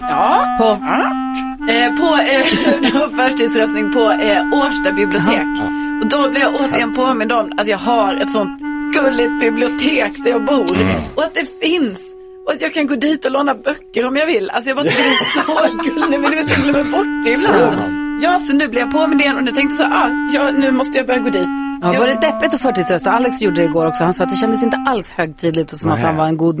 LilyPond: \new Staff \with { instrumentName = "clarinet" } { \time 4/4 \tempo 4 = 77 b4 c'4 d'4 e'4 | d'1~ | d'2 cis'4 d'4~ | d'4 cis'4 fis'2~ |
fis'1 | e'4 d'2. | cis'4 d'2 cis'4 | a4 b8 c'8 d'8 b8 c'4 | }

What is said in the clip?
Ja. På? Eh, på eh, förstidsröstning på eh, Årsta bibliotek. Och då blev jag återigen påmind om att jag har ett sånt gulligt bibliotek där jag bor. Mm. Och att det finns. Och att jag kan gå dit och låna böcker om jag vill. Alltså jag bara tycker det är så gulligt. Men du vet, jag glömmer bort det ibland. Ja, så nu blir jag påmind igen och nu tänkte jag så, ah, ja, nu måste jag börja gå dit. Ja, var det deppigt att förtidsrösta? Alex gjorde det igår också. Han sa att det kändes inte alls högtidligt och som att han var en god